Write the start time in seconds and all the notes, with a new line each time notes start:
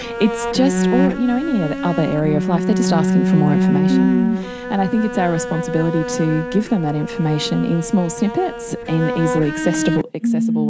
0.00 A#3
0.55 F#3
1.12 C#4
2.22 F#3
4.42 B3
6.67 A#3
8.86 B3
9.45 D#4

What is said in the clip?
it's just, or, you know, any other area of life, they're just asking for more information. Mm. And I think it's our responsibility to give them that information in small snippets, in easily accessible, accessible mm.